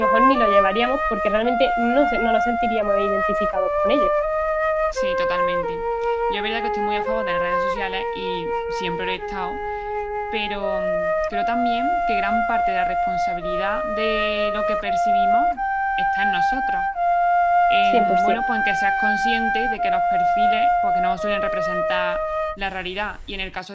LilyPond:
\new Staff \with { instrumentName = "flute" } { \time 4/4 \tempo 4 = 85 c''8 d''8 dis''4 f''2 | dis''4 d''4 dis''4 c''4 | ais'4 gis'4 c''4 ais'4~ | ais'4 gis'2 dis''4 |
f''2. dis''4~ | dis''4 f''4 g''2 | f''2 g''2 | f''2 dis''2 | }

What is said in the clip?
mejor ni lo llevaríamos porque realmente no, no nos sentiríamos identificados con ello. Sí, totalmente. Yo es verdad que estoy muy a favor de las redes sociales y siempre lo he estado, pero mm, creo también que gran parte de la responsabilidad de lo que percibimos está en nosotros. bueno, pues en que seas consciente de que los perfiles, pues que no suelen representar la realidad. Y en el caso